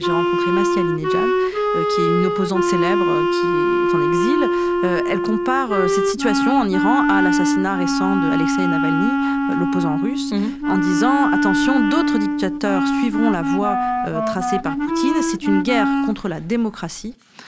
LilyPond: \new Staff \with { instrumentName = "clarinet" } { \time 4/4 \tempo 4 = 119 f'2 fis'4 gis'4~ | gis'4 f'2.~ | f'2.~ f'16 g'8.~ | g'16 cis'4 d'2 cis'8.~ |
cis'1~ | cis'4 d'2.~ | d'4 cis'4 d'8 cis'8 b4 | a8 b8 cis'16 d'16 e'4 d'8 cis'4 | }